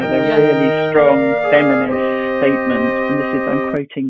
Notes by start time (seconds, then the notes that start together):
0.00 D#3 A#4 D#5 G5
0.95 A#3 D5 F5
1.43 G#4
1.87 C4 G4 C5 D#5